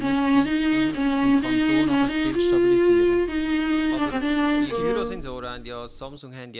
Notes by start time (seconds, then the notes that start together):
0.00 C#4
0.45 D#4
0.94 C#4
1.42 D#4
1.88 C#4
2.08 D#4
2.34 F4
3.28 D#4
3.98 D4
4.10 C4
4.21 D4
4.70 A#3